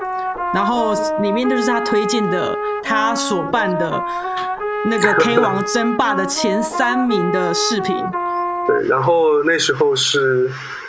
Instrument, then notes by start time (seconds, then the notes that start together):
trombone
0.00 F#4
0.37 F4
0.75 D#4
1.42 G#4
2.84 C#4
3.56 D#4
3.90 F4
4.23 F#4
4.59 G#4
6.01 C#4
6.35 D#4
6.73 F4
6.88 F#4
7.08 G#4
7.77 F#4
8.12 F4